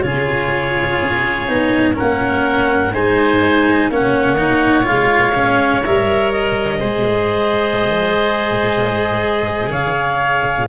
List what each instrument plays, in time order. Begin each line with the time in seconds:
0.00 tuba C#3, cello F4, oboe G#4, clarinet C#5
1.01 tuba C#4
1.47 tuba B3, cello D#4
1.93 cello C#4, oboe A#4, clarinet F#5
2.01 tuba A#3
2.92 tuba G#3, cello D#4, oboe C5, clarinet G#5
3.90 tuba A#3, cello C#4, oboe C#5, clarinet F#5
4.36 cello D#4
4.82 tuba G#3, cello F4, clarinet F5
5.34 cello C#4
5.84 tuba G3, cello A#4, clarinet E5
6.32 clarinet D#5
6.79 tuba G#3, cello G#4, oboe C5
9.70 tuba C#3, oboe C#5, clarinet F5